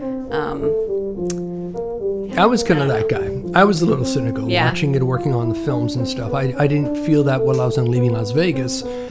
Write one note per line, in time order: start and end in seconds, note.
0.00 0.28 C4
0.29 0.58 A#3
0.59 0.87 A3
0.87 1.15 G3
1.17 1.73 F3
1.74 1.99 A#3
1.99 2.27 G3
2.31 2.55 C4
2.55 2.83 A#3
2.86 3.13 A3
3.13 3.41 G3
3.43 4.00 F3
4.00 4.56 C4
4.56 5.13 F3
5.14 5.41 F4
5.41 5.67 E4
5.67 5.95 D4
5.96 6.24 C4
6.26 6.52 B3
6.52 6.81 C#4
6.82 7.35 D4
7.35 7.92 A3
7.94 8.51 B3
8.52 8.80 C4
8.81 9.09 B3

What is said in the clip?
Um, I was kind of that guy. I was a little cynical Yeah. watching it, working on the films and stuff. I, I didn't feel that while I was on Leaving Las Vegas